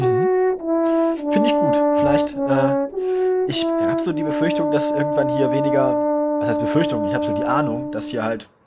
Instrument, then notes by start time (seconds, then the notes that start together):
horn
0.00 F#4
0.58 E4
1.17 D4
2.30 C#4
2.92 F#4
3.51 E4
4.07 D4